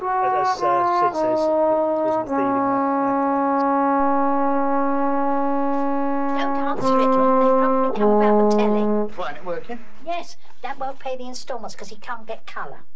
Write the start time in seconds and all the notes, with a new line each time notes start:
0.00 F#4
0.57 F4
1.12 D#4
2.25 C#4
6.80 C4
7.96 G#3